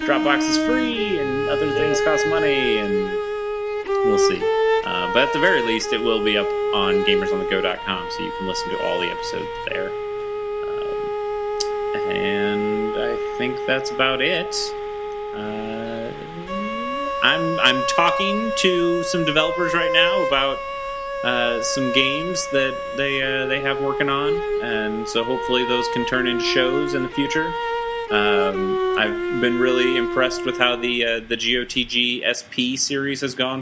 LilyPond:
\new Staff \with { instrumentName = "violin" } { \time 4/4 \tempo 4 = 62 dis'4 gis'2. | g'8 a'8 ais'4 gis'2 | ais'2 gis'2~ | gis'1~ |
gis'4 cis''2. | c''4 cis''2. | gis'2 ais'4 f'4 | ais'4 gis'8 fis'8 f'2 | }